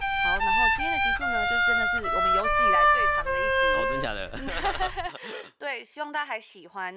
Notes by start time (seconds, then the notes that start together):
0.00 G5
0.39 A5
0.78 G5
1.20 F5
2.03 E5
2.43 D5
3.25 C5